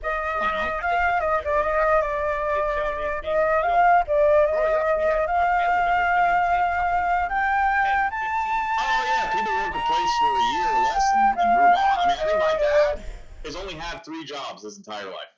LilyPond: \new Staff \with { instrumentName = "flute" } { \time 4/4 \tempo 4 = 148 dis''2 f''4 dis''8 d''8 | dis''4 d''2. | dis''4 f''4 d''4 dis''4~ | dis''4 f''2.~ |
f''2 g''2 | a''1 | ais''2 a''4 g''4 | f''4 g''8 f''8 dis''4 d''4 | }